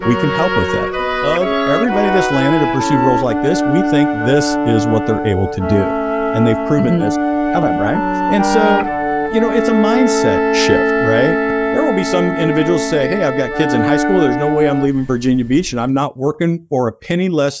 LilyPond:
<<
  \new Staff \with { instrumentName = "flute" } { \time 4/4 \tempo 4 = 129 cis''2 dis''4 e''4 | fis''4 gis''4 a''4 fis''4~ | fis''1 | e''2. fis''4~ |
fis''4 a''4 g''4 fis''4 | e''1~ | e''1~ | e''4 fis''2. | }
  \new Staff \with { instrumentName = "oboe" } { \time 4/4 ais'2 b'4 cis''4 | b'2 a'2~ | a'1~ | a'1~ |
a'2 ais'4 a'4~ | a'1~ | a'1~ | a'1 | }
  \new Staff \with { instrumentName = "clarinet" } { \time 4/4 fis'2. gis'4 | fis'4 e'2 d'4~ | d'1 | cis'2. d'4~ |
d'1 | cis'1~ | cis'1~ | cis'4 d'2. | }
  \new Staff \with { instrumentName = "bassoon" } { \time 4/4 fis2 b4 cis'4 | dis'4 e'4 cis'4 d'4~ | d'4 d2. | a2. d'4~ |
d'4 fis4 g4 d4 | a1~ | a1~ | a4 d'2. | }
>>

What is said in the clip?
We can help with that. Of everybody that's landed or pursued roles like this, we think this is what they're able to do. And they've proven mm-hmm. this time, right? And so, you know, it's a mindset shift, right? There will be some individuals say, Hey, I've got kids in high school. There's no way I'm leaving Virginia Beach and I'm not working for a penny less